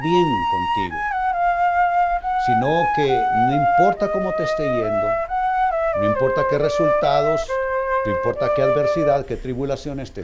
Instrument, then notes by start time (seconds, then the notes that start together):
flute
0.00 A#5
0.90 G#5
1.11 F#5
1.33 F5
2.21 F#5
2.61 G#5
3.07 F#5
3.50 F5
3.96 D#5
4.82 E5
5.28 F#5
5.71 E5
5.93 D5
6.14 C5
6.60 D5
7.01 E5
7.48 C5
8.35 D5